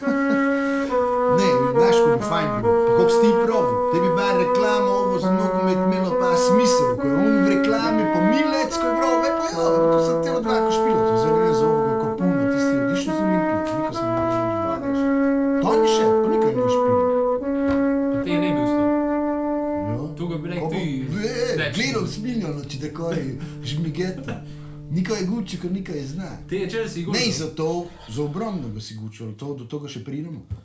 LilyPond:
\new Staff \with { instrumentName = "bassoon" } { \time 4/4 \tempo 4 = 69 cis'4 b4 ais8 gis8 ais4 | b2 fis4 b4 | cis'4 dis'4 e'4 e4 | a2 cis'4 dis'4 |
e'4 cis'4 a4 b4 | cis'4 d'2 d4~ | d1~ | d1 | }